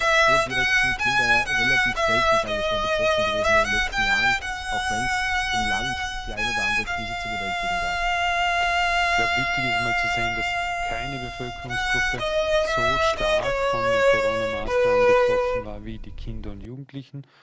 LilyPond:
\new Staff \with { instrumentName = "violin" } { \time 4/4 \tempo 4 = 123 e''4 fis''4 gis''4 fis''4 | e''4 dis''2 e''8 fis''8 | g''4 fis''2.~ | fis''4 gis''4 f''2~ |
f''1~ | f''1 | fis''4 dis''4 e''4 dis''8 cis''8~ | cis''2 b'2 | }